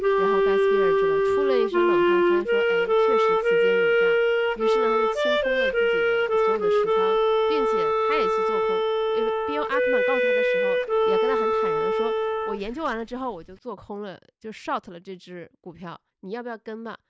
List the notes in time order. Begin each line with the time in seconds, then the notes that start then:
0.00 G4
1.71 F4
2.44 A#4
2.87 A4
3.42 A#4
4.57 A4
5.14 D5
5.43 C5
5.73 A#4
6.28 A4
6.59 G#4
6.84 A4
9.71 B4
10.87 A4